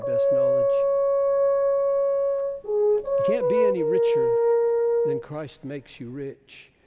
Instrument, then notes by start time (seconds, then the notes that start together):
horn
0.00 C#5
2.64 G#4
3.03 C#5
3.39 B4
3.76 A#4